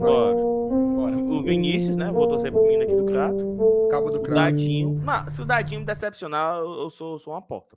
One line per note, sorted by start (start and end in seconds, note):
0.00 0.69 A#3
0.69 1.41 C4
1.46 2.12 F3
2.12 2.48 A#3
2.53 2.87 A3
2.87 3.58 G3
3.58 4.27 A3
4.27 4.99 D3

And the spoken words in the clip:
Vai. Bora. Bora. O Vinícius, né? Vou torcer pro menino aqui do Crato. Cabo do o Crato. Dadinho. Não, se o Dadinho me decepcionar, eu sou, sou uma porta.